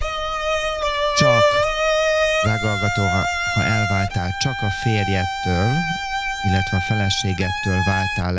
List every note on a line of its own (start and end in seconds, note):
0.01 0.82 D#5
0.82 1.63 D5
1.63 2.45 D#5
2.45 4.09 F5
4.09 7.38 G5
7.40 8.22 G#5